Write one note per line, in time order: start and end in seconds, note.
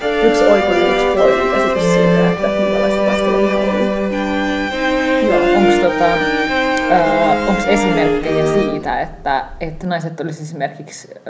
0.00 0.59 D4
0.00 0.59 A4
0.00 1.17 D5
0.00 1.16 F5
0.59 1.17 B3
0.59 1.76 G4
1.16 1.76 C4
1.16 2.35 C5
1.16 1.74 E5
1.74 2.36 F3
1.74 2.35 A4
1.74 4.10 D5
2.36 4.71 G3
2.36 4.10 G4
2.36 4.69 B4
4.10 4.69 D4
4.10 5.29 G5
4.69 5.30 C4
4.69 5.27 D#4
4.69 5.58 C5
5.27 5.87 D4
5.27 5.86 F4
5.27 5.87 F5
5.59 6.47 A#4
5.87 7.63 D#4
5.87 6.16 D#4
5.87 7.03 G5
6.17 6.47 D4
6.48 6.77 C4
6.48 7.65 C5
6.78 7.04 A#3
7.03 7.62 G#3
7.03 8.21 F5
7.62 8.21 A#3
7.62 8.24 D4
7.62 7.93 A#4
7.93 8.23 G#4
8.21 8.80 D#3
8.21 8.84 A#3
8.21 8.84 G4
8.21 8.80 D#5